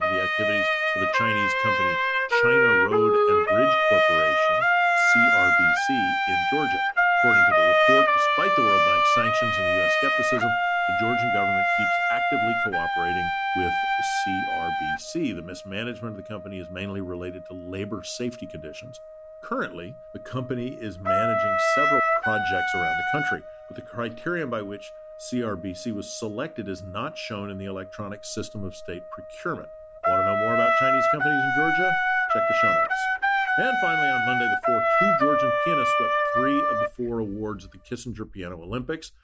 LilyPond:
\new Staff \with { instrumentName = "trumpet" } { \time 4/4 \tempo 4 = 52 dis''4 c''4 ais'8 gis'8 dis''4 | f''4 g''4 f''8 dis''8 d''4 | dis''4 f''2 g''4~ | g''4 dis''2.~ |
dis''2~ dis''16 e''4 fis''8.~ | fis''16 dis''2.~ dis''8.~ | dis''2 e''4 fis''4 | e''8 fis''16 g''16 fis''4 e''8 d''4. | }